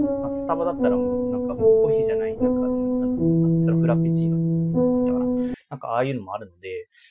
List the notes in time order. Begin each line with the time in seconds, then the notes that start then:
0.00 C#4
0.79 B3
1.58 A3
2.40 B3
3.17 E3
4.74 B3